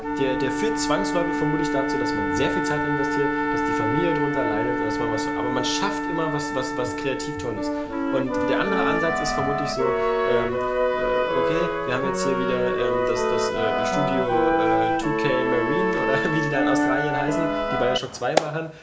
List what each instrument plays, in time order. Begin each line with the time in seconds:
0.00 bassoon D3, clarinet D4, oboe A4, flute F#5
7.55 bassoon D4
7.88 bassoon C#4, clarinet E4
8.25 bassoon B3, clarinet D4, oboe D5
8.64 bassoon A3, clarinet C#4
9.02 bassoon G#3, clarinet B3, flute E5
9.77 bassoon A#3, clarinet F#4, oboe C#5
10.49 bassoon B3, oboe B4, flute D#5
11.25 bassoon E3, clarinet G#4, flute C#5
12.01 bassoon F#3, clarinet F#4, oboe A#4
12.76 bassoon B3, oboe B4, flute D#5
13.13 bassoon A3
13.52 bassoon G#3, clarinet B3, flute E5
13.90 bassoon F#3
14.27 bassoon E3, clarinet E4, flute G5
15.00 bassoon A3, oboe A4, flute C#5
16.52 clarinet D4, bassoon D4, flute F#5
17.26 bassoon G#3, oboe B4, flute E5
17.65 clarinet B3